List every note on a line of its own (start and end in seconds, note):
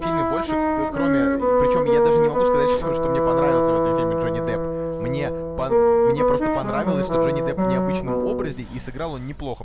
0.00 0.47 E4
0.47 0.92 D#4
0.92 1.38 C#4
1.38 1.85 B3
1.85 2.31 A#3
2.31 2.78 B3
2.79 5.68 E3
5.68 6.15 A#3
6.15 6.38 B3
6.38 6.62 D#4
6.62 6.84 G#3
6.84 7.07 F#3
7.07 7.53 E3
7.56 8.03 F#3
8.03 8.49 B2